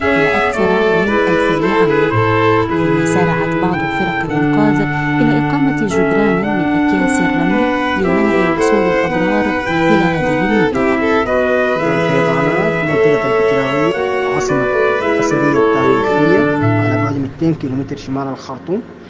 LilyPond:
<<
  \new Staff \with { instrumentName = "trumpet" } { \time 4/4 \tempo 4 = 112 e''4 d''2 c''8 b'8 | c''4 b'2 g''4 | fis''2. e''4 | fis''2. e''4 |
fis''2 g''4 fis''4 | e''4 dis''4 e''2~ | e''2 fis''4 d''4 | e''8 d''8 cis''4 d''4 e''4 | }
  \new Staff \with { instrumentName = "violin" } { \time 4/4 gis'4 a'4 b'4 a'8 gis'8 | a'4 gis'2 a'4~ | a'1~ | a'2 b'4 g'4 |
c''4 b'2~ b'8 a'8 | g'8 a'8 b'2. | cis''2. b'4~ | b'4 a'2. | }
  \new Staff \with { instrumentName = "clarinet" } { \time 4/4 cis'8 b8 a4 e'2~ | e'1 | d'2. cis'4 | d'2. e'4~ |
e'4 dis'4 e'4 dis'4 | e'4 fis'4 gis'2 | a'2 fis'2 | e'2 d'2 | }
  \new Staff \with { instrumentName = "tuba" } { \time 4/4 cis'4 fis4 gis4 a4 | a,4 e2 cis4 | d2. a4 | d'4 c'4 b4 c'8 b8 |
a4 b4 e4 b4 | c'4 b4 e2 | a2 ais4 b8 a8 | gis4 a8 g8 fis8 d8 a,4 | }
>>